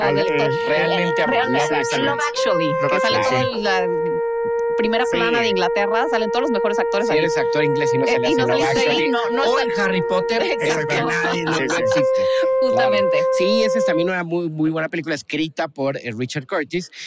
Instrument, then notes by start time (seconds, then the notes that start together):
horn
0.01 A#4
2.35 C5
3.53 A#4
11.78 C5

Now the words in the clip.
Ah, del- eh, realmente eh, real- Love Love Actually. Actually. Love que sale Actually. todo el- la primera Sí. plana de Inglaterra, salen todos los mejores actores Si ahí. eres actor inglés y no Eh, salías y no Love ahí, no- no o está- en Harry Potter, es que nadie no, Sí, no sí. existe. Justamente. Claro. Sí, esa es también una muy, muy buena película escrita por eh, Richard Curtis,